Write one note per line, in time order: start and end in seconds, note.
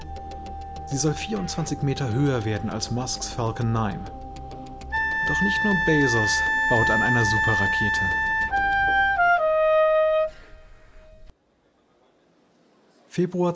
0.00 4.91 G5
4.91 8.50 A5
8.50 9.17 G5
9.17 9.38 F5
9.38 10.27 D#5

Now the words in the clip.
Sie soll 24 Meter höher werden als Musks Falcon 9. Doch nicht nur Bezos baut an einer Superrakete. Februar